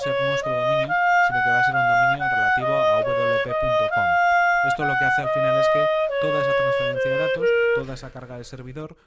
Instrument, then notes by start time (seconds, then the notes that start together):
clarinet
0.00 C#5
0.42 D#5
0.87 F5
1.31 F#5
1.72 F5
2.19 F#5
2.60 D#5
3.03 C#5
3.47 D#5
3.90 F5
4.79 F#5
5.22 D#5
6.09 C#5
6.94 C5
7.39 A#4